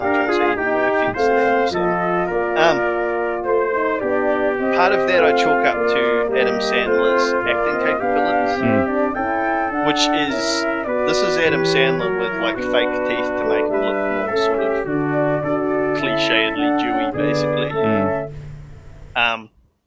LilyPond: <<
  \new Staff \with { instrumentName = "flute" } { \time 4/4 \tempo 4 = 105 f''4 g''4 f''4 dis''4 | d''2 c''4 d''4 | dis''4 f''4 d''4 dis''4 | c''4 d''8 dis''8 f''4 e''8 d''8 |
g''4 fis''4 e''4 d''4 | cis''2 b'2 | e''2 d''2 | e''4 fis''4 d''4 e''4 | }
  \new Staff \with { instrumentName = "trumpet" } { \time 4/4 ais'8 gis'8 g'4 c''4 a'4 | ais'2 c''4 g'4~ | g'4 f'2 g'4 | f'2 g'2 |
a'2 ais'4 b'4~ | b'4 ais'4 fis'2 | b'4 a'8 g'8 fis'4 a'4~ | a'2 gis'4 a'4 | }
  \new Staff \with { instrumentName = "horn" } { \time 4/4 g'8 f'8 dis'4 c'4 f'4~ | f'2~ f'8 dis'8 d'4 | c'2 ais2 | c'4 ais8 c'8 d'4 c'8 d'8 |
e'4 d'4 e'4 fis'4 | g'4 fis'8 e'8 d'2~ | d'4 cis'4 d'4 fis'4 | e'4 d'8 cis'8 b4 cis'4 | }
  \new Staff \with { instrumentName = "tuba" } { \time 4/4 d'4 dis'4 a4 f4 | ais2 a4 b4 | c'4 a4 ais4 g4 | a4 ais4 b4 c'4 |
cis'4 d'4 cis'4 b4 | e4 fis4 b4. a8 | g4 a4 d4 d'4 | cis'4 d'4 d4 a4 | }
>>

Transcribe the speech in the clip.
I'm trying to say Eddie Murphy instead of Adam Sandler. Um part of that I chalk up to Adam Sandler's acting capabilities, Mm. which is this is Adam Sandler with like fake teeth to make him look more sort of clichédly Jewy basically. Mm. Um